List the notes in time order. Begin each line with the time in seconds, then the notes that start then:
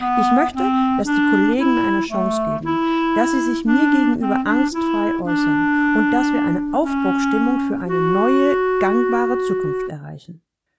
0.00 B3
0.53 C4
1.03 D4
1.57 E4
2.08 A3
2.63 E4
3.64 D4
4.18 C4
4.44 D4
4.71 E4
5.23 D4
6.81 C#4
7.85 F#4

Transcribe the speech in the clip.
Ich möchte, dass die Kollegen mir eine Chance geben, dass sie sich mir gegenüber angstfrei äußern und dass wir eine Aufbruchstimmung für eine neue, gangbare Zukunft erreichen.